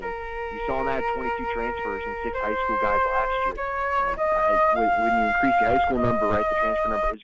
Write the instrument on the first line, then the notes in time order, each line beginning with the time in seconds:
flute
0.01 A#4
2.33 C5
3.56 C#5
4.16 D#5
4.75 F5
5.94 D#5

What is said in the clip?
And you saw them add 22 transfers and six high school guys last year. Um, I, when, when you increase the high school number, right, the transfer number is